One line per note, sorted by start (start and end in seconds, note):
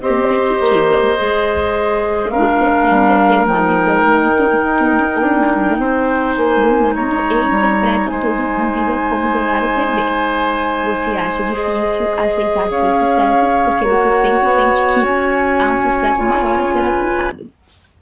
0.00 0.58 C4
0.00 1.17 G4
0.00 2.31 C5
0.00 2.30 D#5
0.60 1.18 A#3
1.17 2.89 G#3
1.17 2.32 G#4
2.30 3.49 D4
2.30 5.77 A#4
2.30 3.45 F5
2.89 3.46 G3
3.46 4.03 F3
3.46 11.52 D#4
3.46 6.35 G5
4.06 4.63 D#3
4.63 5.20 D#4
5.20 5.78 D4
5.79 6.36 C4
5.79 6.94 C5
6.35 6.94 A#3
6.35 6.93 G#5
6.94 7.50 G#3
6.94 8.10 C#5
6.94 8.07 A#5
7.50 8.07 G3
8.07 12.69 G#3
8.07 12.70 C5
8.07 11.53 G#5
11.52 13.82 G#4
11.52 12.69 D#5
12.69 13.82 C#4
12.69 16.74 C#5
12.69 13.85 F5
13.82 14.40 A#3
13.82 16.16 F#4
13.89 15.02 F#5
14.43 15.01 B3
15.01 16.16 C#4
15.01 17.31 G#5
16.16 17.31 C#3
16.16 17.31 F4
16.75 17.31 B4